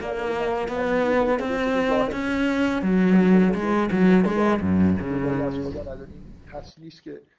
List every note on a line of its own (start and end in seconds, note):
0.00 0.68 A#3
0.68 1.39 B3
1.39 2.10 C4
2.11 2.82 C#4
2.82 3.53 F#3
3.54 3.90 G#3
3.91 4.24 F#3
4.24 4.60 G#3
4.61 4.96 F#2
4.99 5.70 C#3